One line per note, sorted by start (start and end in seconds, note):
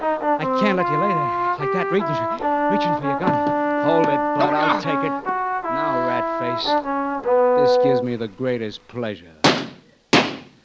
0.00 0.20 D#4
0.21 0.41 D4
0.41 0.78 C4
0.78 1.59 F4
1.59 1.99 G4
2.00 2.40 E4
2.42 3.01 D4
3.01 3.21 C#4
3.22 4.82 D4
4.82 5.22 C#4
5.26 5.63 F#4
5.63 6.64 E4
6.66 6.83 D4
6.83 7.23 C#4
7.24 8.05 B3